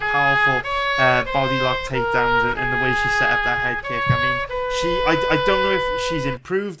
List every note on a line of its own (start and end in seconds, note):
0.00 0.63 G#4
0.63 1.25 C#5
1.25 1.89 C5
1.93 2.55 A#4
2.55 3.83 G#4
3.83 4.47 C#5
4.49 6.37 B4